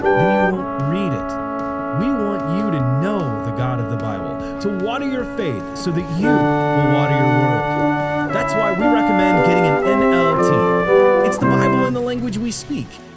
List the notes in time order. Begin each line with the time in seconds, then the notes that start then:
0.00 G3 D4 B4 G5
0.53 A3 C#4 A4 E5
6.20 D3 D4 F#5
7.78 D4
8.27 C#4 E4 E5
8.78 D4 F5
9.33 B3 G4
9.82 C4 E5
10.35 F3 A4 D5
10.85 G3 B3 G4
11.13 F4
11.39 C3 G3 E4 C5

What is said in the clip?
then you won't read it. We want you to know the God of the Bible, to water your faith so that you will water your world. That's why we recommend getting an NLT. It's the Bible in the language we speak.